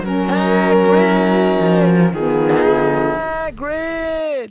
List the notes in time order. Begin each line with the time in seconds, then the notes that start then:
0.00 F#3 C#4 A#4
1.06 F#4
1.60 F3
2.12 D#3 B3 F4 G#4
2.65 D3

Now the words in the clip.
Hagrid! Hagrid!